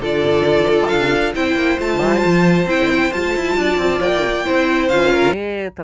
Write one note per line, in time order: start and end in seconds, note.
0.00 0.89 D3
0.00 1.34 F4
0.00 1.33 A4
0.00 0.87 D5
0.87 1.34 D4
0.87 1.32 F5
1.34 1.55 C4
1.34 1.78 E4
1.34 3.57 C5
1.34 1.79 G5
1.55 1.77 A#3
1.78 2.00 A3
1.78 2.67 F4
1.78 2.69 A5
2.00 2.23 G3
2.25 2.65 F3
2.65 3.10 C4
2.65 3.12 E4
2.65 3.12 G5
3.12 3.34 F4
3.12 4.45 F4
3.12 4.01 A5
3.35 3.56 E4
3.56 3.77 D4
3.56 4.45 D5
3.77 4.00 C4
4.00 4.45 A#3
4.00 4.88 G5
4.45 4.89 C4
4.45 4.89 E4
4.45 5.12 C5
4.88 5.34 C#4
4.88 5.34 F4
4.88 5.32 F5
5.12 5.34 A#4